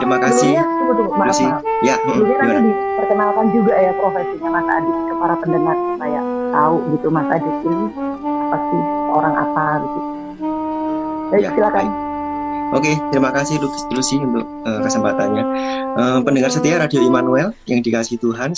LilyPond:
\new Staff \with { instrumentName = "saxophone" } { \time 4/4 \tempo 4 = 110 fis'4 e'4 d'4 a'4 | g'1 | e'2 f'4 b4~ | b4 cis'8 d'8 e'8 cis'8 d'4~ |
d'2. dis'4~ | dis'4 d'2.~ | d'2. c'4~ | c'4. b16 a16 b4 e'4 | }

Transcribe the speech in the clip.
terima kasih. Sebelumnya, tunggu, tunggu, maaf, maaf. Ya, sebelumnya nanti diperkenalkan juga ya profesinya Mas Adit ke para pendengar supaya tahu gitu Mas Adit ini apa sih orang apa gitu. Baik, ya, silakan. Baik. Oke, terima kasih Lucy untuk uh, kesempatannya. Uh, pendengar setia Radio Immanuel yang dikasih Tuhan,